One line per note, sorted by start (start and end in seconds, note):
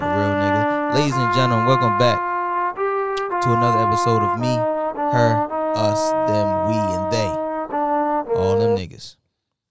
0.00 1.10 D4
1.10 2.75 F4
2.76 3.30 G4
3.30 4.39 F4
4.39 4.94 D#4
4.95 5.49 D4
5.49 7.69 D#4
7.71 8.25 D4
8.25 8.79 A#3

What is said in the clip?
real nigga. Ladies and gentlemen, welcome back to another episode of me, her, us, them, we, and they. All them niggas.